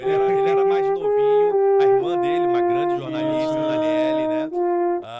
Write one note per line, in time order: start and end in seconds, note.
0.01 1.00 G4
1.00 1.50 G#4
1.50 2.01 G4
2.01 3.01 F4
3.03 4.51 D#4
4.51 5.01 F4